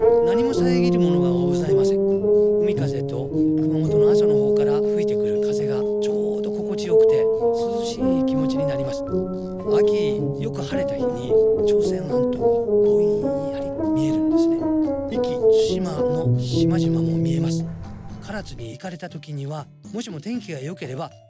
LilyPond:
\new Staff \with { instrumentName = "tuba" } { \time 4/4 \tempo 4 = 109 ais4 f2 g4 | gis4 cis4 dis4 gis4~ | gis1~ | gis8 a4 ais4 c'4 cis'8~ |
cis'8 fis4 gis4 cis4 cis'8 | b8 a8 gis8 fis8 b8 ais8 gis4 | cis'4 dis'4 e'8 dis'8 cis'8 b8 | a8 fis8 b8 b,8 e2 | }